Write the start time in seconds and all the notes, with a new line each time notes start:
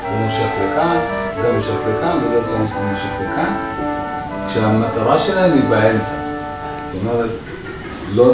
0.00 C#4 A#4 E5 G5
0.29 A4
0.55 D4 F5
0.79 A#3 A#4 D5
1.06 G3 E5
1.34 A3 A4 C#5
1.49 G4
1.58 D3 F#4 A4 D5
2.18 D4
2.42 C4 E4
2.69 B3 D4 B4 G5
3.19 C#4 E4 A4
3.75 D4 F#5
4.28 G3 B4 E5
4.82 A3 C#4 A4
5.36 D3 D4 F#5